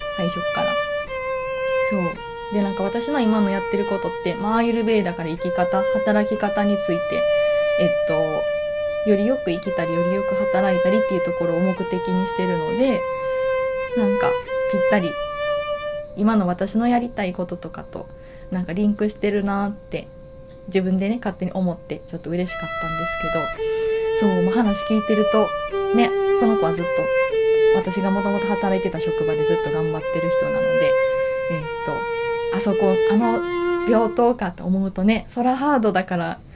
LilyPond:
\new Staff \with { instrumentName = "violin" } { \time 4/4 \tempo 4 = 56 d''4 c''4 ais'2~ | ais'4 c''4 d''2~ | d''4 c''2 ais'4 | c''4 b'8 c''8 d''4 c''4~ |
c''1~ | c''4 e''4 a'4 d''4 | g'4 c''8 a'8 ais'4 a'4 | c''4. ais'4 a'8 f'4 | }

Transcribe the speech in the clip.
最初から。そう。でなんか私の今のやってることって、まあ、アーユルベーダから生き方働き方についてえっとよりよく生きたりよりよく働いたりっていうところを目的にしてるのでなんかぴったり。今の私のやりたいこととかとなんかリンクしてるなって自分でね勝手に思ってちょっと嬉しかったんですけどそう、まあ、話聞いてるとねその子はずっと私がもともと働いてた職場でずっと頑張ってる人なのでえー、っとあそこあの病棟かと思うとねそらハードだから